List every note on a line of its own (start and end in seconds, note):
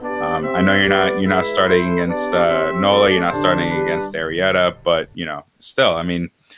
0.00 0.41 B3
0.00 0.41 D4
0.00 1.24 G4
0.00 0.42 D5
0.41 0.82 C4
0.41 0.81 E5
0.81 1.24 G3
0.81 1.24 B3
0.81 1.23 D5
1.24 1.65 G#3
1.24 2.07 E4
1.24 1.65 B4
1.24 1.66 E5
1.67 2.04 A3
1.67 2.09 A4
1.67 2.08 C5
2.04 2.45 B3
2.04 2.48 D4
2.04 2.85 G4
2.04 2.47 D5
2.47 2.89 C4
2.47 3.09 C4
2.47 2.88 E5
2.85 3.31 F#3
2.85 3.26 A4
2.85 3.27 D5
3.09 3.29 A3
3.27 3.72 D3
3.27 4.14 D4
3.27 3.51 G4
3.27 3.68 C5
3.51 3.71 F#4
3.70 4.13 G3
3.70 4.15 G4
3.70 4.11 B4